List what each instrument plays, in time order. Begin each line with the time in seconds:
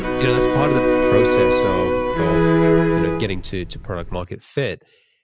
0.00 cello B2, viola D#4, violin F#4 B4
2.13 cello E3, viola E4, violin G#4